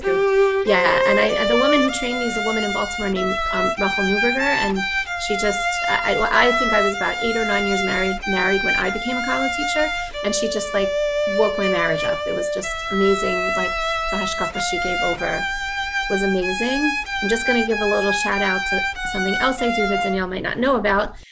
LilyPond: \new Staff \with { instrumentName = "violin" } { \time 4/4 \tempo 4 = 95 g'4 c''4 d''4 f''4~ | f''4 e''4 g''4 a''8 g''8 | f''2 e''4 f''4~ | f''4 g''4 f''2 |
d''1 | e''2. f''4 | g''2 gis''4 g''4 | gis''4 g''4 fis''4 f''4 | }